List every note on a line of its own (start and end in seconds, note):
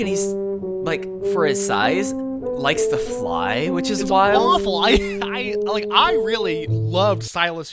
0.01 0.61 G3
0.61 1.20 F#3
1.20 1.80 G3
1.80 2.41 C4
2.42 2.72 B3
2.74 3.04 A3
3.05 3.64 B3
3.64 4.25 C4
4.25 5.42 G3
5.42 6.03 G#3
6.05 6.66 A3
6.66 7.27 A2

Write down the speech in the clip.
and he's like for his size likes to fly, which is It's wild. awful. I, I like. I really loved Silas